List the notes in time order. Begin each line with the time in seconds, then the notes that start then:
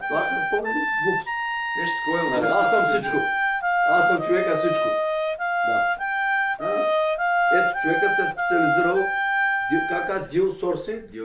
0.00 G5
0.63 A5
1.25 A#5
2.41 F5
3.01 G5
3.61 F5
4.18 D#5
5.37 F5
5.98 G5
6.58 D#5
7.17 F5
7.73 G5
8.36 F5
8.94 G5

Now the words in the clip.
такова. Е. са пълни глупости. Нещо такова е. Нали, аз съм всичко. Аз съм човека всичко. Да. А, ето човека се е специализирал как deal sourcing. Deal